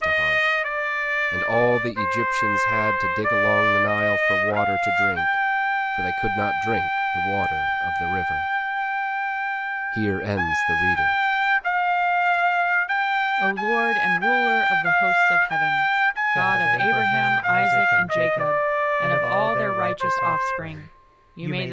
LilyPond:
\new Staff \with { instrumentName = "trumpet" } { \time 4/4 \tempo 4 = 93 dis''4 d''2 c''4~ | c''4 d''4 dis''4 f''4 | g''1~ | g''1 |
gis''4 g''4 f''2 | g''4 gis''4 g''4 f''4 | g''4 gis''4 g''4 f''4 | dis''8 d''2~ d''8 c''4 | }